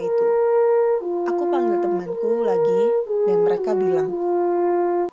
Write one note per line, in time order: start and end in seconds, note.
0.00 1.01 A#4
1.01 2.02 F4
2.05 3.06 A#4
3.06 3.57 G#4
3.57 4.08 F#4
4.08 5.09 F4